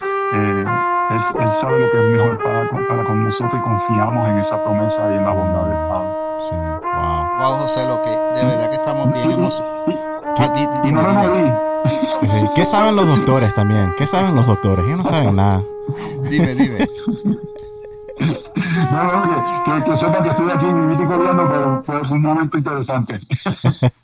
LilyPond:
\new Staff \with { instrumentName = "trombone" } { \time 4/4 \tempo 4 = 88 g'4 f'4 dis'8 ais'4 gis'8 | g'4 f'4 dis'2~ | dis'2 f'4 dis'4~ | dis'2. d'4 |
dis'2 d'4 g'4~ | g'2 gis'2~ | gis'2.~ gis'8 fis'8 | f'4 dis'4 cis'4 c'4 | }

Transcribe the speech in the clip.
eh, él, él, sabe lo que es mejor para, para con nosotros y confiamos en esa promesa y en la bondad del mm, Padre. Sí, wow. Wow, José, lo que de verdad que estamos bien emocionados. Y, ah. Sí. ¿Qué saben los doctores también? ¿Qué saben los doctores? Ellos no saben nada. Dime, dime. No, no, que, que, que sepa que estoy aquí vivito y coleando, pero fue un momento interesante.